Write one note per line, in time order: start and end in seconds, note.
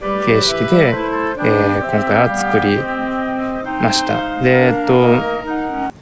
0.00 0.25 G3
0.00 0.92 G4
0.00 1.11 B4
0.00 0.45 D5
0.25 0.46 F#3
0.46 0.68 E3
0.46 0.91 E5
0.69 0.89 G3
0.89 1.35 A3
0.89 1.35 E4
0.89 1.36 C5
1.11 1.34 A4
1.35 1.80 B3
1.35 1.80 D4
1.35 3.64 G4
1.35 1.82 D5
1.80 2.25 C4
1.80 2.30 C4
1.80 2.24 E5
2.24 2.73 G3
2.24 2.70 F5
2.31 2.74 B3
2.73 3.62 C4
2.73 4.09 C4
2.73 3.64 D#5
3.62 4.53 D#4
3.62 4.52 C5
3.62 4.08 G5
4.08 4.55 G#3
4.08 4.98 F5
4.52 4.99 A#3
4.52 4.98 D4
4.52 5.88 A#4
4.98 5.44 D#3
4.98 5.43 A#3
4.98 5.44 D#5
5.43 5.66 D#4
5.43 5.90 D#4
5.43 5.90 F#5
5.68 5.90 C#4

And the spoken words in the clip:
形式で、えー今回は作りました。でえっと